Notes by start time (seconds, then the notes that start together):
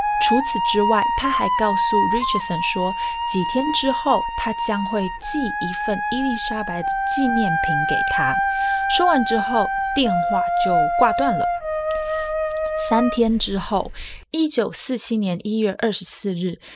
0.00 G#5
0.40 A#5
1.21 C6
1.40 B5
1.59 A#5
2.20 C6
2.39 A#5
5.21 G#5
6.80 G5
10.03 F5
11.60 D#5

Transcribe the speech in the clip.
除此之外，他还告诉 Richardson 说，几天之后他将会寄一份伊丽莎白的纪念品给他。说完之后，电话就挂断了。三天之后，一九四七年一月二十四日，